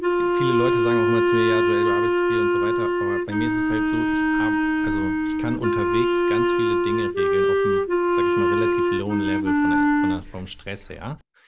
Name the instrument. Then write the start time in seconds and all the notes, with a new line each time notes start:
clarinet
0.00 F4
3.28 D#4
5.60 F4
7.13 G4
7.87 F4
9.06 D#4
9.42 D4